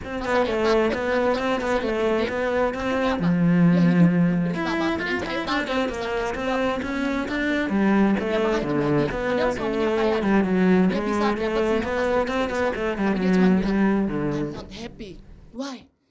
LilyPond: \new Staff \with { instrumentName = "cello" } { \time 4/4 \tempo 4 = 132 c'8 b8 a4 b4 c'8 b8 | a4 b4 c'4 f4~ | f2 e'4 f'8 e'8 | d'8 c'8 ais4 c'4 cis'4 |
d'4 g4 a4 d4 | b4 a4. g8 fis4 | gis4 a4 b4 c'8 b8 | a8 g8 fis4 g4 d4 | }